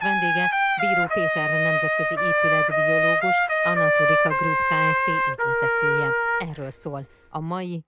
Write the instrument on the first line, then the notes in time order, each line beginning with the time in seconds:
trumpet
0.00 G#5
0.52 G5
0.79 F5
1.10 D#5
2.16 D5
2.70 D#5
3.21 F5
3.48 D#5
3.75 D5
4.30 C5
5.39 A#4